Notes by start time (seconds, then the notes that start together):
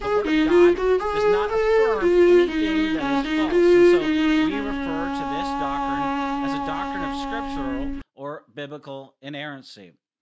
0.01 G#4
0.25 D#4
0.49 F4
0.77 F#4
0.99 G#4
1.49 A4
2.01 F4
2.47 D#4
2.99 C#4
3.24 D#4
3.50 F4
4.00 D#4
4.50 C#4